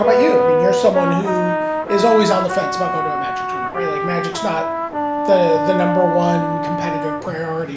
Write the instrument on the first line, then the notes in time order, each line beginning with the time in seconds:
trombone
0.02 B3
0.93 C#4
1.25 D#4
1.87 E4
2.48 F#4
3.73 G4
4.34 E4
4.91 D4